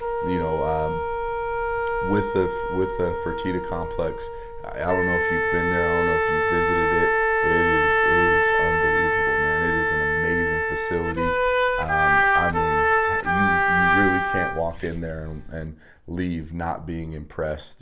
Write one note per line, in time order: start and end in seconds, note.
0.00 4.86 A#4
4.86 11.14 A4
11.16 11.85 B4
11.87 12.53 G4
12.53 13.23 A4
13.24 14.64 G4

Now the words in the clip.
you know, um, with the with the Fertitta complex, I don't know if you've been there. I don't know if you visited it, but it is it is unbelievable, man. It is an amazing facility. Um, I mean, you you really can't walk in there and, and leave not being impressed.